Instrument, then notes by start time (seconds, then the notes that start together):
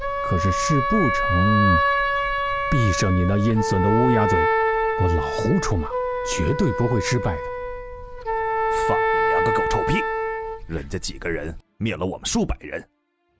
oboe
0.00 C#5
3.55 A4
5.90 B4
8.25 A4